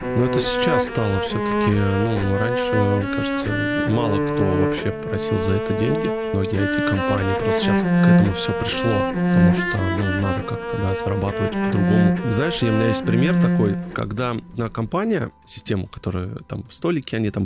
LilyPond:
\new Staff \with { instrumentName = "cello" } { \time 4/4 \tempo 4 = 138 b,4 b4 ais4 gis4 | ais4 b2 cis'4 | d'4 d2 a4~ | a2. d'4 |
c'8 ais8 a8 g8 f4 ais4 | c'4 f4 f'8 e'8 d'8 c'8 | ais2 a8 g8 f4 | ais4 c'4 f2 | }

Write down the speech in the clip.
Но это сейчас стало все-таки, ну, раньше, мне кажется, мало кто вообще просил за это деньги. Многие IT-компании, просто сейчас к этому все пришло потому что, ну, надо как-то, да, зарабатывать по-другому. Знаешь, у меня есть пример такой, когда на компания, систему, которая там столики, они там